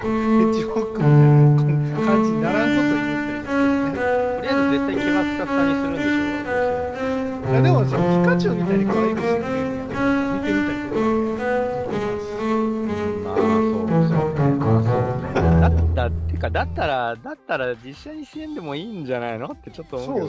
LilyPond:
\new Staff \with { instrumentName = "double bass" } { \time 4/4 \tempo 4 = 121 a2 d2 | a4 d'2 cis'4 | b4 cis'4 d'4 cis'4 | d'4 b4 c'4 c4 |
f4. g8 a8 ais8 c'4 | cis'4 d'4 a4 b4 | gis4 a4 gis4 a4 | e8 dis8 cis8 a,8 b,4 e,4 | }